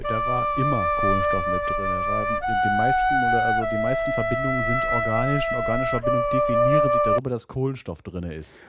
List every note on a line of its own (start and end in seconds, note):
0.03 2.41 D5
2.41 3.61 F#5
3.61 6.01 E5
6.02 7.18 D5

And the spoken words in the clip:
Äh, da war immer Kohlenstoff mit drin. Da war die, die, meisten, also die meisten Verbindungen sind organisch und organische Verbindungen definieren sich darüber, dass Kohlenstoff drin ist.